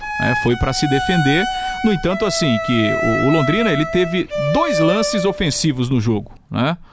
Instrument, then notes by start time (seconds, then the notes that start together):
violin
0.00 G#5
0.50 F#5
2.09 E5
4.30 D5